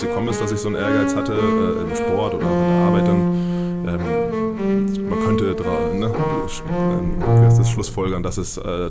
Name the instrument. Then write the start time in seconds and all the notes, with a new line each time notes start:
double bass
0.00 A#3
0.28 G#3
0.81 C#4
1.36 A3
1.87 A#3
2.42 F3
4.05 A#3
4.31 A3
4.57 G3
5.11 A3
5.62 A#3
6.17 D#3
6.69 F3
7.24 A#2